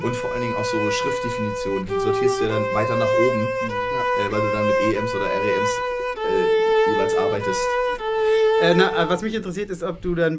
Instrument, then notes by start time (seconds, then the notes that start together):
violin
0.00 B4
1.88 G4
2.49 C5
3.69 B4
4.32 C5
4.94 B4
6.15 A4
7.40 B4
7.98 A4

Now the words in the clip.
und vor allen Dingen auch so Schriftdefinitionen, die sortierst du ja dann weiter nach oben, Mhm. Ja. äh, weil du dann mit EMs oder REMs äh, jeweils arbeitest. Äh, na, äh, was mich interessiert, ist, ob du dann